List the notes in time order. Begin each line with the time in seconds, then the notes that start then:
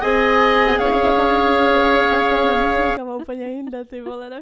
0.00 C4 G#4 D#5 G#5
0.78 C#4 C#5 F5